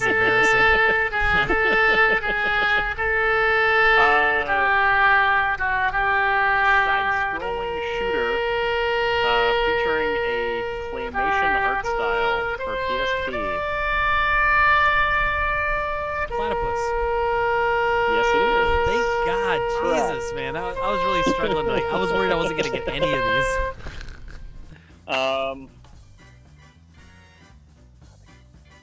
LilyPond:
\new Staff \with { instrumentName = "oboe" } { \time 4/4 \tempo 4 = 81 a'4. gis'8 a'4 gis'4 | a'2 g'4. fis'8 | g'2 ais'2~ | ais'2. g'4 |
ais'4 c''4 d''2~ | d''2 ais'2~ | ais'1 | c''4 ais'2 c''4 | }